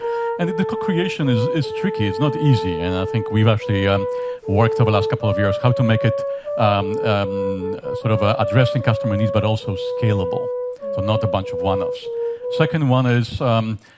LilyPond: \new Staff \with { instrumentName = "horn" } { \time 4/4 \tempo 4 = 150 ais'4 a'2 b'4 | a'1~ | a'4 b'2 a'4~ | a'4 d''4 cis''2 |
d''4 a'4 b'4 a'8 b'8 | cis''4 d''4 cis''2 | b'2. cis''4~ | cis''8 b'4. ais'4 b'4 | }